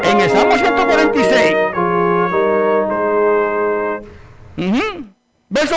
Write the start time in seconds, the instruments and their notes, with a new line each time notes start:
0.00 tuba C#4, trombone F4, horn G#4, trumpet F5
0.28 tuba C4, trombone D#4
0.58 tuba A#3, trombone C#4, horn A#4
0.86 tuba G#3
1.15 tuba F#3, trombone D#4, trumpet D#5
1.72 tuba F3, trombone F4, horn G#4, trumpet C#5
2.30 tuba G3, trombone D#4, horn A#4
2.88 tuba G#3, horn G#4, trumpet C5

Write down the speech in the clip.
en el Salmo 146, verso